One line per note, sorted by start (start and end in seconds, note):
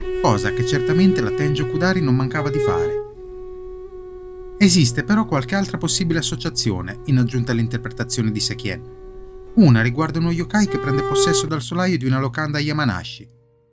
0.02 2.34 F#4
2.34 3.10 G#4
3.10 10.67 F#4
10.67 11.45 G4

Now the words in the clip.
cosa che certamente la Tenjo Kudari non mancava di fare. Esiste però qualche altra possibile associazione in aggiunta all'interpretazione di Sekien. Una riguarda uno yokai che prende possesso dal solaio di una locanda a Yamanashi.